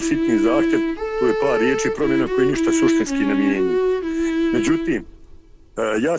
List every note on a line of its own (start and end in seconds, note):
0.00 0.96 E4
0.96 1.98 A4
2.02 2.27 E4
2.27 2.52 F#4
2.55 3.06 E4
3.06 3.54 C#4
3.54 4.02 F#4
4.02 5.03 E4